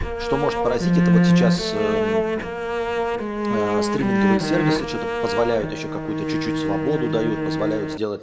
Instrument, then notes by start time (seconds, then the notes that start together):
cello
0.01 A#3
0.79 F3
1.58 A3
2.42 A#3
3.19 G#3
4.01 G3
4.40 D#3
4.79 A#3
5.62 D#3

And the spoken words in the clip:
что может поразить, это вот сейчас э, э, стриминговые сервисы что-то позволяют еще какую-то чуть-чуть свободу дают, позволяют сделать